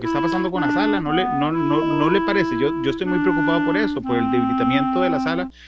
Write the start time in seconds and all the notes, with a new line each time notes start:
0.00 E4
0.53 D4
1.03 B3
1.50 E4
3.02 D4
4.01 C4